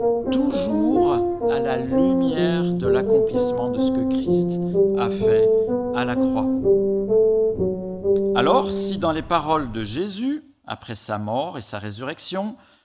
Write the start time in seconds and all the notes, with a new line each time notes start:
0.00 A#3
0.26 C4
0.50 C#4
0.69 D#4
0.95 F4
1.40 A#3
1.91 C4
2.36 F3
2.83 G3
3.06 A3
3.33 B3
3.76 C4
4.26 F3
4.73 G3
5.21 A3
5.67 B3
6.14 C4
6.63 G3
7.08 A3
7.58 F#3
8.02 G3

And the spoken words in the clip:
toujours à la lumière de l'accomplissement de ce que Christ a fait à la croix. Alors, si dans les paroles de Jésus, après sa mort et sa résurrection,